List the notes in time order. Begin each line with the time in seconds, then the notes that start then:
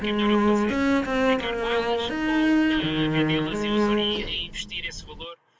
0.00 G#3
0.69 C#4
1.05 C4
1.39 A#3
2.09 D#4
2.82 D#3
3.50 G#3